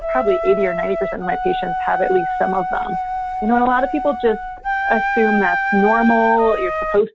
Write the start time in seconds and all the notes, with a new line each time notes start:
0.00 E5
1.16 F#5
4.63 G5
6.37 D#5